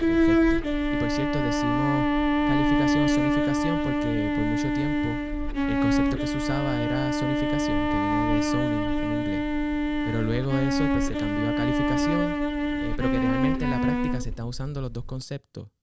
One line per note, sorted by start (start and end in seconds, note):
0.00 0.62 E4
0.62 5.54 D4
5.54 6.16 C#4
6.17 10.48 D4
10.48 11.10 C#4
11.13 12.98 D4
12.98 13.60 C4
13.60 14.22 B3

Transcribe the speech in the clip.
Perfecto. Y por cierto decimos calificación o zonificación porque por mucho tiempo el concepto que se usaba era zonificación, que viene de zoning en inglés. Pero luego de eso pues, se cambió a calificación, eh, pero que realmente en la práctica se están usando los dos conceptos.